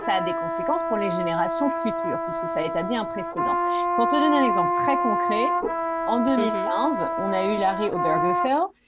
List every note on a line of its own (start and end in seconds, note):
0.00 3.36 E4
3.36 5.62 F4
5.65 7.91 E4
7.91 8.48 F4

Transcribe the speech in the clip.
ça a des conséquences pour les générations futures, puisque ça établit un précédent. Pour te donner un exemple très concret, en 2015, mhm. on a eu l'arrêt Obergefell